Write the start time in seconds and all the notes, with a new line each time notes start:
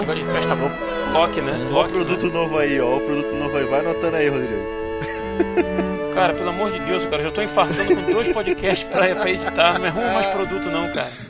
0.00 E3 B3 G#4 E5
0.75 G#3 E4 B4
1.53 A3 A4 C#5
5.22 G3
5.59 F#3 D4 D5
5.97 D3
6.34 A3 E5
6.76 C#4
7.10 D3 D4 F#5
8.67 A3 C#4 E5
10.19 D4 F5